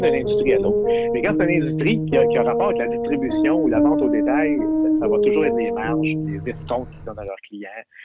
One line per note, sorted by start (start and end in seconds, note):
0.00 0.21 A#3
0.24 0.45 G#3
0.46 0.63 G3
0.63 0.84 G#3
0.84 1.25 A#3
1.25 2.10 D#3
2.11 3.28 A#3
3.28 3.71 D#4
3.74 4.58 D4
4.58 5.00 D#4
5.01 5.43 G#3
5.43 5.84 A#3
5.84 6.26 D#3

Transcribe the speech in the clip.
d'une industrie à l'autre. Mais quand c'est une industrie qui a, qui a, rapport avec la distribution ou la vente au détail, ça, va toujours être les marges, les escomptes qu'ils donnent à leurs clients.